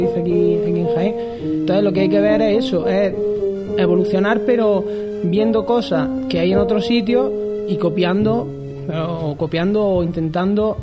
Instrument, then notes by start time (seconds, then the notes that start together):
tuba
0.00 A#3
0.29 G#3
0.82 A#3
1.40 D#3
1.96 D#4
2.27 D4
2.52 C4
2.81 A#3
3.11 G#3
3.38 G3
3.67 G#3
5.36 C#4
5.91 C4
6.50 A#3
7.05 G#3
8.20 C#3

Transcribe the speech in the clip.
dice aquí, aquí en Jaén. Entonces lo que hay que ver es eso, es evolucionar, pero viendo cosas que hay en otros sitios y copiando o copiando o intentando